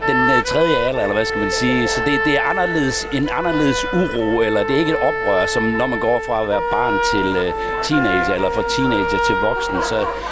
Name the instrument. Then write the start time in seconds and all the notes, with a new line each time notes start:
oboe
0.01 A4
0.44 B4
0.92 A4
3.24 B4
4.19 A4
6.50 A#4
7.46 A4
7.90 F4
8.36 A#4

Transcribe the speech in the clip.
den øh, tredje alder, eller hvad skal man sige, så det, det er anderledes, en anderledes uro, eller det er ikke et oprør, som når man går fra at være barn til øh, teenager, eller fra teenager til voksen, så,